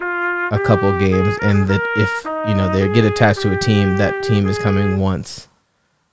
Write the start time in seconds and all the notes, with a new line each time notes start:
0.00 F4
0.55 G4
1.10 G#4
1.38 A#4
1.53 G#4
1.68 A#4
2.24 D#4
2.79 G#4
3.35 G4
4.43 G#4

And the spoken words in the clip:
a couple games and that if you know they get attached to a team, that team is coming once